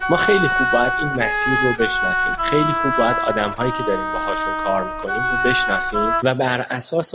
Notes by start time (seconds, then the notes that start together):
0.00 F#4
1.19 G#4
1.78 F#4
2.37 E4
3.57 D#4
5.06 F#4
5.92 E4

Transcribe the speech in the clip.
ما خیلی خوب باید این مسیر رو بشناسیم. خیلی خوب باید آدم هایی که داریم باهاشون کار می‌کنیم رو بشناسیم و بر اساس